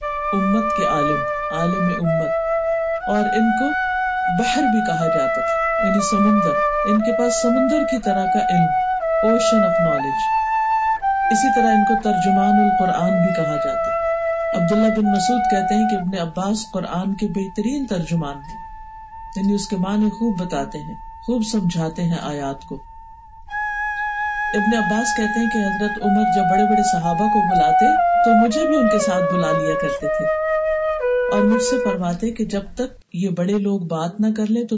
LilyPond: \new Staff \with { instrumentName = "flute" } { \time 4/4 \tempo 4 = 60 d''2 e''4 fis''4~ | fis''4 e''4 d''4 e''4 | fis''4 e''4 a''4 g''4 | fis''4 e''2 fis''4 |
a''1~ | a''2.~ a''8 gis''8~ | gis''2 fis''4 gis''8 fis''8 | f''8 dis''8 cis''4 dis''4 b'4 | }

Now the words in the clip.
امت کے عالم عالم امت۔ اور ان کو بحر بھی کہا جاتا تھا یعنی سمندر۔ ان کے پاس سمندر کی طرح کا علم۔ اوشن آف نالج اسی طرح ان کو ترجمان القرآن بھی کہا جاتا ہے۔ عبداللہ بن مسعود کہتے ہیں کہ ابن عباس قرآن کے بہترین ترجمان ہیں۔ یعنی اس کے معنی خوب بتاتے ہیں، خوب سمجھاتے ہیں آیات کو۔ ابن عباس کہتے ہیں کہ حضرت عمر جب بڑے بڑے صحابہ کو بلاتے تو مجھے بھی ان کے ساتھ بلا لیا کرتے تھے۔ اور مجھ سے فرماتے کہ جب تک یہ بڑے لوگ بات نہ کر لیں تو